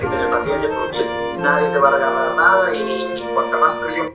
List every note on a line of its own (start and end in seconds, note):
0.00 0.44 A#3
0.00 0.45 D4
0.00 0.45 F4
0.00 0.69 A#4
0.44 0.90 D#3
0.44 0.89 D#4
0.44 0.66 G4
0.66 0.89 A4
0.66 0.92 C5
0.89 1.36 A#3
0.89 4.07 F4
0.89 1.36 A#4
0.89 1.37 D5
1.36 1.81 F3
1.36 1.82 A4
1.36 1.82 C5
1.81 2.70 A#3
1.81 2.74 A#4
1.81 2.74 D5
2.70 3.16 A3
2.70 3.20 C5
2.70 3.18 C5
3.17 4.07 A#3
3.17 4.08 A#4
3.17 4.08 D5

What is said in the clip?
que tener paciencia porque nadie te va a regalar nada y, y cuanta más presión